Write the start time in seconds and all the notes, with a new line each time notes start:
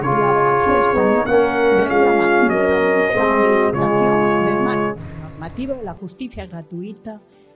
0.00 C#3 F4 G#4 C#5
0.66 C#4
0.93 B3 D#4
1.25 A#3 C#4 A#4 F#5
1.89 G#3 F4 F5
2.47 F#3 A#4 D#5
3.11 G#3 C4 G#4
3.43 F#4
3.71 C#3 G#3 F4 C#5